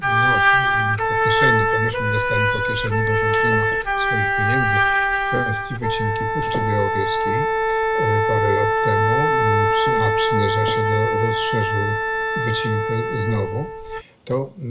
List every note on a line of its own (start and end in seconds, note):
0.01 0.98 G4
0.98 1.93 A4
1.93 2.89 B4
2.90 3.84 A4
3.84 5.78 G4
5.81 14.01 A4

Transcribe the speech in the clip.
no, po kieszeni, to myśmy dostali po kieszeni, bo rząd nie ma swoich pieniędzy w kwestii wycinki Puszczy Białowieskiej y, parę lat temu, a przymierza się do rozszerzu wycinkę znowu, to